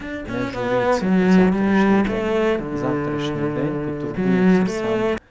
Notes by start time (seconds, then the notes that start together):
0.00 D4
0.28 C#4
0.53 B3
1.01 F#3
1.53 G3
2.07 A3
2.59 D3
4.16 F#3
4.66 A3